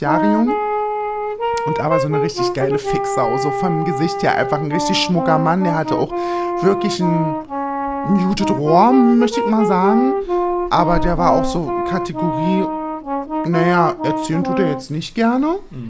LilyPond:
\new Staff \with { instrumentName = "saxophone" } { \time 4/4 \tempo 4 = 129 dis'4 gis'2 ais'4 | c''8 gis'8 f'8 g'16 gis'16 g'2~ | g'2 d'4 c'4 | d'8 dis'8 f'2 dis'4 |
cis'2 dis'8 f'8 g'8. gis'16 | ais'8 gis'8 g'4 f'4 dis'4 | c'4 f'4 dis'2 | cis'8 dis'8 f'4 dis'8. cis'16 c'4 | }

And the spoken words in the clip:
Jahre jung und aber so eine richtig geile Fixsau, so vom Gesicht her einfach ein richtig schmucker Mann. Der hatte auch wirklich ein muted Rohr, möchte ich mal sagen. Aber der war auch so Kategorie, naja, erzählen tut er jetzt nicht gerne.